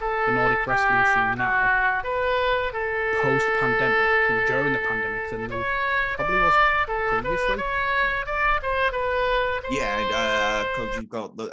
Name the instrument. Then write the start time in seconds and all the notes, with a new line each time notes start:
oboe
0.00 A4
0.67 G4
1.37 F#4
2.03 B4
2.72 A4
5.50 C#5
6.18 D5
6.87 A4
7.24 B4
7.57 C#5
8.26 D5
8.62 C5
8.92 B4
9.63 C5